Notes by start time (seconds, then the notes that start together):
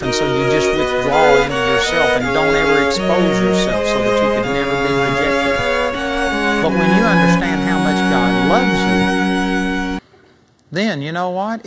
0.00 D#4 F#4 A#4 D#5
0.38 C#4
0.75 B3 B4
1.09 G#4 F5
1.48 A#3 A#4 C#5 F#5
1.83 B3 D#5
2.19 C#4 G#4 C#5 F5
2.94 F#3 A#4 D#5
3.71 G#3 G#4 C5
4.43 C#3 C#5 F5
5.18 C#4
5.55 B3
5.93 A#3 C#4 F#5
6.31 G#3
6.65 F#3 B4 G#5
7.04 F3
7.41 F#3 A#4 F#5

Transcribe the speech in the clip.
And so you just withdraw into yourself and don't ever expose yourself so that you could never be rejected. But when you understand how much God loves you, then you know what?